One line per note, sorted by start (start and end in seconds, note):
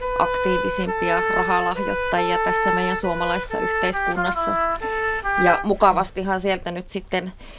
0.00 0.87 B4
0.87 1.74 A4
1.75 2.15 B4
2.15 3.02 A4
3.02 3.46 B4
3.49 3.92 A4
3.92 4.14 G4
4.16 4.34 F4
4.34 4.77 E4
4.80 5.23 A4
5.23 5.66 G4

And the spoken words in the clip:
aktiivisimpia rahalahjoittajia tässä meidän suomalaisessa yhteiskunnassa. Ja mukavastihan sieltä nyt sitten